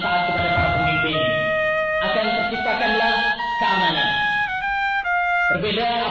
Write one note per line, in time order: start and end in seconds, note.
0.00 1.12 F5
1.12 2.23 D#5
2.23 2.51 F5
2.52 2.79 F#5
2.79 3.35 G#5
3.37 3.93 A#5
3.95 4.47 G#5
4.47 4.61 F#5
4.61 5.03 G5
5.03 5.59 F5